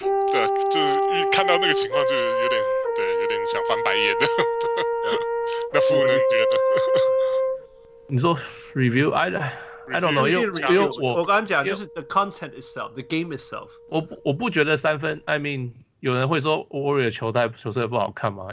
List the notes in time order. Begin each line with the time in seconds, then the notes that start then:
0.01 G4
1.90 C5
2.84 A#4
5.72 C5
7.60 A#4